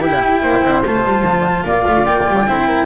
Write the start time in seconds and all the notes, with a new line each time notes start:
0.00 E4 G4 G5
0.41 A#3 C5
0.62 C4
0.85 A3 F4 A5
1.04 G3
1.22 F3
1.63 A#3 D5 F5
1.87 A3
2.05 A#3 G5
2.28 G3
2.46 C4 E4 C5
2.67 A#4